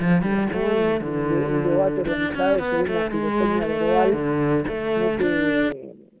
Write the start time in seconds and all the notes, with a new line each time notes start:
0.00 F3
0.22 G3
0.52 A3
1.00 D3
2.07 D4
2.34 C#4
2.58 B3
2.88 A3
3.10 G#3
3.62 A3
4.12 D3
4.67 A3
5.21 D4